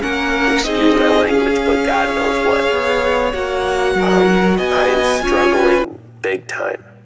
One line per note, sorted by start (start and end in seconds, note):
0.00 0.63 A#3
0.00 0.63 C#4
0.00 0.65 A#4
0.00 0.63 F#5
0.63 1.27 C4
0.63 1.27 D#4
0.63 1.91 G#4
0.63 1.26 D#5
1.27 2.69 C#4
1.27 1.91 C#4
1.27 3.32 F5
1.91 3.32 G#4
1.91 3.96 C#5
2.70 3.33 B3
3.32 3.94 A#3
3.32 5.20 F#4
3.32 4.58 F#5
3.94 4.58 F#3
3.94 4.57 A#4
4.57 5.21 B3
4.57 5.20 D#5
4.57 5.84 G#5
5.20 5.84 C#4
5.20 5.84 F4
5.20 5.56 C#5
5.56 5.85 B4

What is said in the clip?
excuse my language, but God knows what. Um, I am struggling big time,